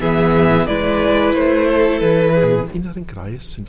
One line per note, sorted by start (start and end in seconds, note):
0.00 0.67 E3
0.00 0.67 B3
0.00 0.66 G#4
0.00 0.66 E5
0.66 1.35 G#3
0.66 2.67 E4
0.66 1.66 B4
0.66 1.33 D5
1.33 2.01 A3
1.33 1.99 C5
1.67 2.33 A4
1.99 2.67 E3
1.99 2.66 B4
2.34 2.68 G#4